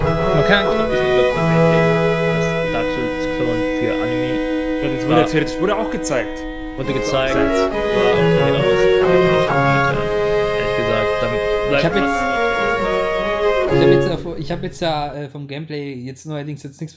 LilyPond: <<
  \new Staff \with { instrumentName = "clarinet" } { \time 4/4 \tempo 4 = 136 e''2 dis''4 e''4~ | e''2 fis''2~ | fis''1~ | fis''1~ |
fis''8 e''4 dis''4 cis''4.~ | cis''8 dis''4 f''4 dis''4.~ | dis''2. f''4~ | f''4 dis''2 cis''4 | }
  \new Staff \with { instrumentName = "viola" } { \time 4/4 b'1~ | b'1~ | b'1~ | b'2.~ b'8 c''8~ |
c''8 gis'8 ais'8 b'2 ais'8~ | ais'8 c''4 cis''4 c''4.~ | c''2. cis''4~ | cis''2~ cis''8 c''8 gis'4 | }
  \new Staff \with { instrumentName = "viola" } { \time 4/4 gis'2 fis'4 gis'4~ | gis'2 dis'2~ | dis'1~ | dis'1~ |
dis'8 e'8 fis'8 gis'2 fis'8~ | fis'4. gis'2~ gis'8~ | gis'1 | ais'2 gis'8. fis'16 f'4 | }
  \new Staff \with { instrumentName = "double bass" } { \time 4/4 e8 fis8 gis8 a8 b4 e4~ | e2 b2~ | b1~ | b2.~ b8 gis8~ |
gis8 cis'4 gis8 fis8 e8 cis8 fis8~ | fis8 f8 dis8 cis4 gis4.~ | gis2. cis'8 c'8 | ais8 gis8 fis4 gis4 cis4 | }
>>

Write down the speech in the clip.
man kann eigentlich noch ein bisschen über Code Vein reden. Das Dark Souls Clone für Anime Ja, das wurde theoretisch wurde auch gezeigt. wurde gezeigt, abseits. sah okay aus, hat mich aber nicht angeturnt. ehrlich gesagt. Dann bleib Ich jetzt- lieber auf Sekiro. Ich habe jetzt, davor- ich hab jetzt ja äh, vom Gameplay jetzt neuerdings jetzt nichts